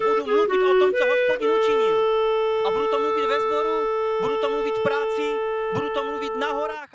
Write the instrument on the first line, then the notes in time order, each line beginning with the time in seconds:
clarinet
0.00 A4
0.26 G#4
0.47 F#4
0.92 B4
1.39 A4